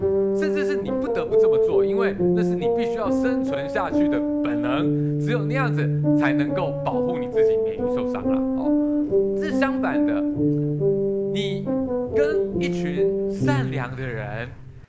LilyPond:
\new Staff \with { instrumentName = "tuba" } { \time 4/4 \tempo 4 = 139 g2 c'8 ais8 a4 | g4 f4 ais4 c'4 | cis'4 d'2 d4~ | d2 d'4 cis'4 |
b4 a4 b4 c'4 | d'4 g4 c'4 d'4 | d4 g2 c'8 b8 | a8 g8 f4 g4 c4 | }